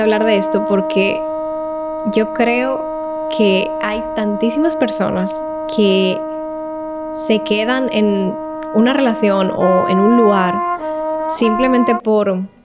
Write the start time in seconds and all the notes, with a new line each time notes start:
0.00 D#4
9.59 F4
10.78 D#4
11.42 F4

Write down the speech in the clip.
hablar de esto? Porque yo creo que hay tantísimas personas que se quedan en una relación o en un lugar simplemente por,